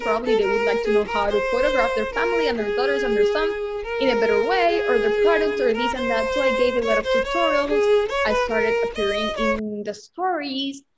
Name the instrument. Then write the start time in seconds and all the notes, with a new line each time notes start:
violin
0.00 A#4
0.25 A4
0.41 A#4
0.84 G#4
1.06 A#4
1.30 C5
2.12 A#4
2.56 G#4
3.83 A#4
4.67 G#4
5.73 A#4
5.96 C5
6.81 C#5
7.03 C5
7.24 C#5
7.69 G#4
8.09 C#5
8.28 B4
8.48 A#4
8.95 D#5
9.36 C#5